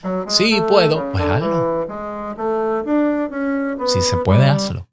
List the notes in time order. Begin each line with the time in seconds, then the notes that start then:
0.03 F#3
0.25 G#3
0.50 A3
0.93 C#3
1.17 D3
1.39 E3
1.88 G#3
2.36 A3
2.84 D4
3.30 C#4
3.78 B3
4.27 G3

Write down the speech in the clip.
Si puedo, pues hazlo. Si se puede, hazlo.